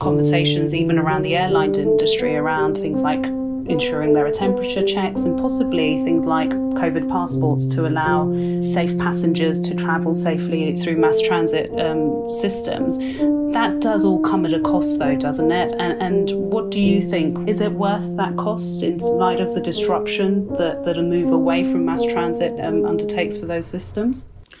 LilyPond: \new Staff \with { instrumentName = "tuba" } { \time 4/4 \tempo 4 = 82 d4 e8 fis8 g8 a8 b8 g8 | c'4 b8 a8 b8 g8 c'4~ | c'2 c4 f4~ | f2. a4 |
ais4. c'8 d'4 dis'4 | d'8 c'8 ais4 g4 f4~ | f2 ais4 gis4 | cis'4 c'4 ais4 gis4 | }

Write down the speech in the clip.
conversations, even around the airline industry, around things like ensuring there are temperature checks and possibly things like COVID passports to allow safe passengers to travel safely through mass transit um, systems. That does all come at a cost, though, doesn't it? And, and what do you think? Is it worth that cost in light of the disruption that, that a move away from mass transit um, undertakes for those systems?